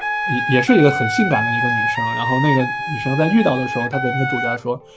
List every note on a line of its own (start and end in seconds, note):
0.00 0.65 G#5
0.67 1.32 F#5
1.32 1.95 G#5
1.95 2.59 A#5
2.59 3.89 G#5
3.91 4.57 F#5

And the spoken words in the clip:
也也是一个很性感的一个女生，然后那个女生在遇到的时候，她给那个主角说